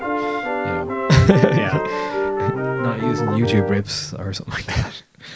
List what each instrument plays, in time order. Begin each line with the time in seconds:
0.00 tuba D4, trombone F4, horn A4, trumpet F5
0.42 tuba B3, trombone D4, horn G4
0.87 tuba C4, trombone C4, trumpet E5
1.26 tuba G3, trombone D4, trumpet D5
1.70 tuba F#3, trombone D#4, horn A4, trumpet C5
1.89 trombone D4
2.10 tuba G3, horn G4, trumpet A#4
2.35 trumpet A4
2.52 tuba C3, trombone D#4, trumpet A#4
2.76 trombone C4
2.98 tuba D3, trombone A3, horn F#4, trumpet A4
3.15 trombone A#3
3.29 trombone C4
3.39 tuba G2, trombone A#3, horn D4, trumpet G4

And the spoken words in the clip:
you know, Yeah. not using YouTube rips or something like that.